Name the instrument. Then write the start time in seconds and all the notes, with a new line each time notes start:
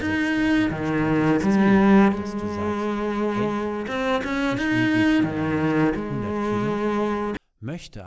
cello
0.00 D#4
0.70 D#3
1.42 G3
2.12 G#3
3.87 C4
4.23 C#4
4.57 D#4
5.23 D#3
5.95 G#3